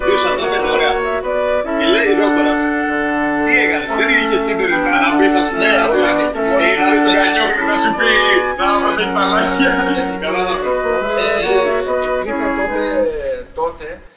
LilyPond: <<
  \new Staff \with { instrumentName = "flute" } { \time 4/4 \tempo 4 = 147 d''4 fis''4. e''8 d''4 | e''4 fis''2.~ | fis''4. e''2 g''8~ | g''8 fis''4 e''4 d''4 e''8~ |
e''8 fis''2 a''4 gis''8~ | gis''2 fis''2~ | fis''4 cis''4 dis''4 e''4 | fis''8 e''8 dis''4 cis''4 b'4 | }
  \new Staff \with { instrumentName = "oboe" } { \time 4/4 b'4 cis''8 b'8 cis''4 b'4 | a'1~ | a'2.~ a'8 g'8~ | g'8 a'4. g'8 fis'4 a'8~ |
a'2.~ a'8 d''8~ | d''4 cis''8 b'8 ais'2~ | ais'2 b'2 | cis''4 b'4 gis'2 | }
  \new Staff \with { instrumentName = "clarinet" } { \time 4/4 fis'1 | e'4 d'2.~ | d'4. cis'2 d'8~ | d'4. cis'4 d'4 cis'8~ |
cis'8 d'2 e'4 fis'8~ | fis'4 f'4 cis'2~ | cis'4 fis'2 gis'4 | fis'2 e'4 dis'4 | }
  \new Staff \with { instrumentName = "bassoon" } { \time 4/4 b4 ais2 b4 | cis'4 d'2 d4~ | d4. a2 b8 | cis'8 d'4 a4 b4 a8~ |
a8 d'2 cis'4 b8~ | b4 cis'4 fis2~ | fis2 b8 ais8 gis4 | ais4 b4 cis'4 gis4 | }
>>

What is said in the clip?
2,45, ωραία. Και λέει ρότορας, τι έκανες, δεν είχε ίντερνετ να, να μπεις ας πούμε, Ναι, να όταν μπεις, είχες. ε, να δεις τον Δεν Κανιόγλου να σου πει να μας έχει τα λάκια. Δεν είχες. Κατάλαβες. Διάβασα το Κυρίδη. Ε, υπήρχαν τότε, τότε,